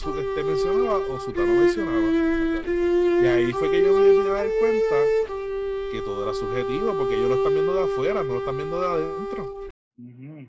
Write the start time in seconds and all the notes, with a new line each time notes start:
0.02 G4
1.34 F4
1.75 E4
2.65 F4
3.52 G4
4.38 A4
5.27 G4